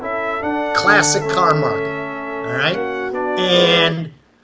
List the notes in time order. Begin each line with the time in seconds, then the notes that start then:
0.00 C#4 E4 A4 E5
0.40 D4 F#5
0.82 D3
1.21 A3 C#4 E5
2.72 A#3 F#4 F#5
3.10 B3 D4 D5
3.51 G#3 B3 E4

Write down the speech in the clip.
classic car market. All right, and